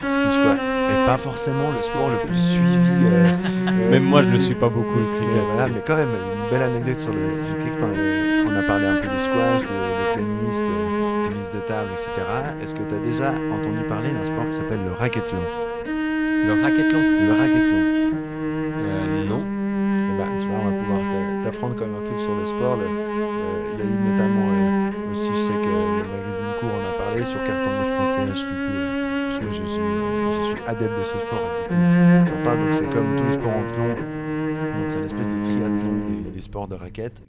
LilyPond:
\new Staff \with { instrumentName = "cello" } { \time 4/4 \tempo 4 = 53 cis'8 c'8 ais4 f4 fis4 | gis4 ais4 dis4 dis'8 d'8 | c'8 ais8 gis4 ais4 dis4~ | dis4 ais4 dis'2 |
dis4 g2 gis4~ | gis4 g4 gis4 ais4 | c'4 cis'4 gis4 ais4 | f8 dis8 cis8 ais,8 dis4 gis,4 | }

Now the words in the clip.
qui je crois est pas forcément le sport le plus suivi. euh, euh, Même moi, je le ici. suis pas beaucoup, le cricket. Mais, voilà, mais- mais quand même, une belle anecdote sur le, sur le cricket. On, avait, on a parlé un peu de squash, de, de tennis, de tennis de table, etc. Est-ce que tu as déjà entendu parler d'un sport qui s'appelle le racquethlon Le racquethlon Le racquethlon. euh, Non. Eh ben, tu vois, on va pouvoir t'a- t'apprendre quand même un truc sur le sport. Le- euh, Il y a eu notamment euh, aussi, je sais que le magazine Court en a parlé sur cartonrouge.ch, du coup, euh, parce que moi je suis, euh, je suis adepte de ce sport et du coup, euh, j'en parle. Donc, c'est comme tous les sports en tlon. Donc, c'est un espèce de triathlon des, des sports de raquettes.